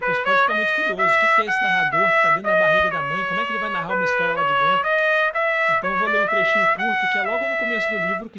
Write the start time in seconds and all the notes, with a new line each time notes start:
0.01 B4
0.24 C#5
0.48 D#5
0.97 E5
1.46 F#5
1.91 E5
2.44 D#5
2.91 C#5
3.89 B4
4.35 C#5
4.83 D#5
5.34 E5
5.82 C#5
6.06 D5
6.27 E5
6.78 F#5
7.25 E5